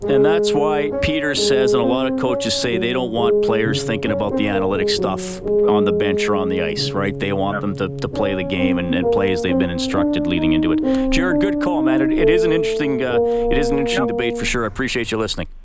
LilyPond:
\new Staff \with { instrumentName = "tuba" } { \time 4/4 \tempo 4 = 133 gis2 cis'4 gis4 | c'4 cis'4 fis4 gis4 | cis4 cis'8 c'8 ais8 gis8 fis4 | gis2. cis4~ |
cis2 cis'4 c'4 | ais4 c'4 d'4 dis'4 | c'4 d'4 dis'4 a4~ | a4 ais2. | }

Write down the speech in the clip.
And that's why Peters says, and a lot of coaches say they don't want players thinking about the analytic stuff on the bench or on the ice, right? They want them to, to play the game and, and play as they've been instructed leading into it. Jared, good call, man. it, it is an interesting uh, it is an interesting yep. debate for sure. I appreciate you listening.